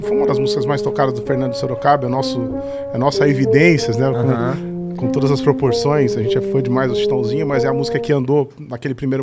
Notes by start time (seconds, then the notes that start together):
0.00 G#3
1.25 C#4
2.19 C4
2.50 C#4
3.12 G3
3.43 A3
3.77 A#3
4.38 F3
5.00 C4
5.66 A#3
5.93 G#3
6.23 G3
6.88 G#3
7.53 A#3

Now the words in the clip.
Foi uma das músicas mais tocadas do Fernando Sorocaba, é, nosso, é nossa evidências, né? Com, com todas as proporções. A gente é fã demais do Chitãozinho, mas é a música que andou naquele primeiro